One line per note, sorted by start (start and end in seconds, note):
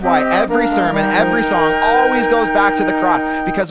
0.00 0.46 C4
0.00 0.48 C4
0.00 0.47 G4
0.00 0.47 D#5
0.46 0.68 A#3
0.46 0.90 D4
0.46 3.64 A#4
0.46 0.93 F5
0.68 0.90 G#3
0.90 1.13 G3
0.90 3.64 D#4
0.90 3.64 G5
1.16 1.38 F3
1.38 2.74 D#3
2.74 3.64 D#4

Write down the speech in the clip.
why every sermon, every song always goes back to the cross because